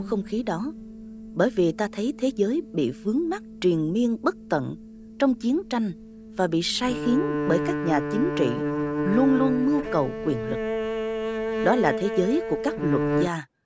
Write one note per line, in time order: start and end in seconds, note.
0.00 6.89 A3
6.89 9.84 D3
9.84 12.77 A3
12.77 13.27 D3